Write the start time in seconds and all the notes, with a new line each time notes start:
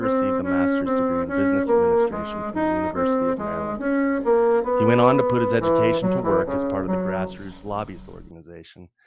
0.00 C4
0.42 C#4
0.84 C4
1.27 C#4
1.66 A#3
2.10 G#3
2.54 D#4
2.94 C4
3.37 G#3
3.78 C#4
4.24 A#3
4.63 B3
5.60 E3
6.01 F#3
6.22 E3
6.45 C#3
6.86 F#3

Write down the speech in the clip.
received a master's degree in business administration from the University of Maryland. He went on to put his education to work as part of the grassroots lobbyist organization,